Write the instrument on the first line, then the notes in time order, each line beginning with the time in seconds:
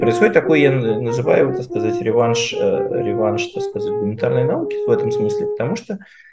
horn
0.00 F4
0.42 F#4
0.84 G#4
1.05 A#4
1.23 G#4
1.46 F#4
1.70 F4
2.08 A#4
2.51 G#4
2.72 G4
2.89 F4
3.53 G4
3.72 G#4
4.17 A#4
4.58 G#4
5.60 A#4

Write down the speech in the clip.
Происходит такой, я называю, так сказать, реванш, э, реванш, так сказать, гуманитарной науки в этом смысле, потому что,